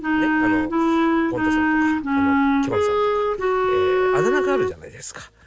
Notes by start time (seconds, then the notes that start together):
0.00 D#4
0.68 E4
1.33 D#4
2.01 C#4
2.69 G#4
3.38 F#4